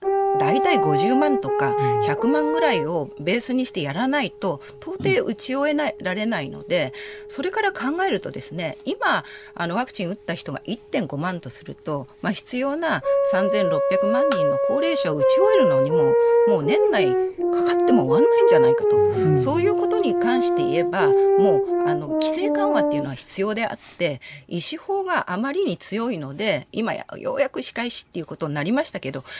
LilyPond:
\new Staff \with { instrumentName = "horn" } { \time 4/4 \tempo 4 = 83 g'2 gis'4 ais'4 | gis'1~ | gis'1~ | gis'1~ |
gis'2 cis''2~ | cis''4 c''4 ais'4 gis'8 fis'8 | f'4 ais'4 gis'8 fis'8 f'4~ | f'4 g'4 f'8 dis'8 d'4 | }